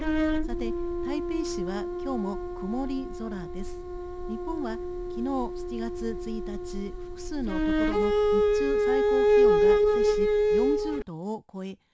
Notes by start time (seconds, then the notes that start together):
0.00 D#4
0.44 F4
7.48 D#4
7.91 G#4